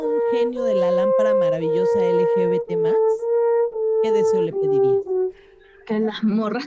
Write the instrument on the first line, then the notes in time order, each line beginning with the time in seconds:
horn
0.00 A#4
0.55 C5
1.59 A#4
2.67 A4
3.18 A#4
3.72 A4
4.51 G4
5.06 F#4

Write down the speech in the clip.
un genio de la lámpara maravillosa LGBT más, ¿qué deseo le pedirías? Que las morras